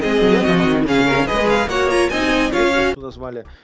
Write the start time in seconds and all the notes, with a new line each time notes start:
0.00 G#3 C4 G#4 D#5
0.21 F#3
0.42 F3 F#4
0.63 D#3
0.84 C#3 C#4 G#4 F5
1.05 A#4
1.26 G#3 G#4 B4 D#5
1.49 F5
1.67 A#3 F#4 C#5 F#5
1.89 F4 A#5
2.09 C4 D#4 D#5 G#5
2.51 C#4 F4 C#5 F5
2.74 F#4